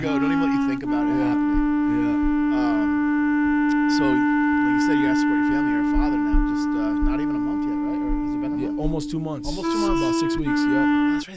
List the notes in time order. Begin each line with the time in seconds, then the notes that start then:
0.00 C#4
0.81 D4
9.60 E4
10.42 D4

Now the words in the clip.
go. Don't even let you think about it Yeah. happening. yeah, Um, so like you said, you gotta support your family. You're a father now. Just uh, not even a month yet, right? Or has it been a yeah, month? almost two months. Almost two months. About six weeks. Yep. Oh, that's right.